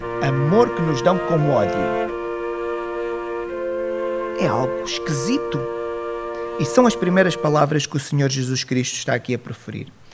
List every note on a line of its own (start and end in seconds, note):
0.00 0.68 A#2
0.00 7.65 F4
0.00 1.37 A#4
0.00 1.04 D5
0.68 1.38 A#3
1.05 1.37 D#5
1.37 2.08 A3
1.37 2.08 C5
1.37 2.07 F5
2.07 3.49 A#3
2.07 3.48 A#4
2.07 3.46 D5
3.48 4.85 A3
3.48 4.87 C5
3.48 4.89 C5
4.85 7.65 A#3
4.85 7.65 A#4
4.85 7.65 D5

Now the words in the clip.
amor que nos dão com ódio? É algo esquisito. E são as primeiras palavras que o Senhor Jesus Cristo está aqui a preferir.